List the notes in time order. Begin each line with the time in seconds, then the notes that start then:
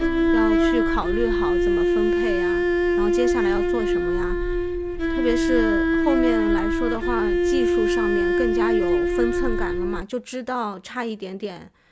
0.00 E4
1.03 F4
4.99 E4
7.00 F4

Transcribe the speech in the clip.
要去考虑好怎么分配呀，然后接下来要做什么呀。特别是后面来说的话，技术上面更加有分寸感了嘛，就知道差一点点，